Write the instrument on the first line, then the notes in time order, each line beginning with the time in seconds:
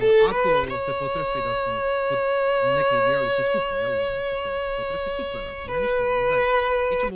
violin
0.00 A4
0.31 B4
0.69 C#5
5.68 B4